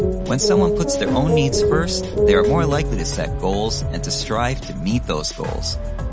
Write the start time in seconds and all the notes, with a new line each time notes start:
0.00 F#3
0.41 G#3
0.83 C#4
1.06 C4
1.28 A#3
1.51 G#3
1.69 F#3
2.15 G#3
2.55 C#3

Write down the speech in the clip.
When someone puts their own needs first, they are more likely to set goals and to strive to meet those goals.